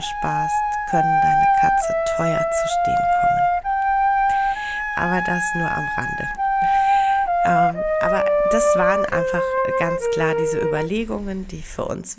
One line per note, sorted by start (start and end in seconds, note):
0.00 0.91 G#5
0.91 1.81 G5
1.81 2.69 E5
2.69 3.60 F5
3.63 4.54 G5
4.54 6.36 G#5
6.36 7.26 G5
7.26 7.71 F5
7.74 8.17 D#5
8.17 9.08 D5
9.11 10.00 C5
10.00 10.90 A#4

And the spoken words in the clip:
sparst, können deine Katze teuer zu stehen kommen. Aber das nur am Rande. Ähm, aber das waren einfach ganz klar diese Überlegungen, die für uns